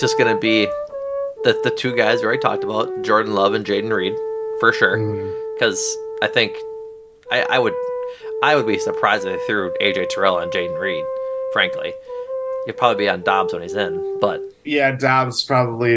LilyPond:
\new Staff \with { instrumentName = "horn" } { \time 4/4 \tempo 4 = 132 a'4 d''4 cis''4 a'4 | b'4 a'8 g'8 fis'4 g'4 | a'1~ | a'1 |
b'2 a'2 | b'4 c''2.~ | c''2~ c''8 b'8 c''4 | b'4 a'4 g'2 | }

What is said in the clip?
just gonna be the the two guys we already talked about, Jordan Love and Jayden Reed, for sure. Mm. Because I think I, I would I would be surprised if they threw AJ Terrell and Jayden Reed. Frankly, he'd probably be on Doubs when he's in, but Yeah, Doubs probably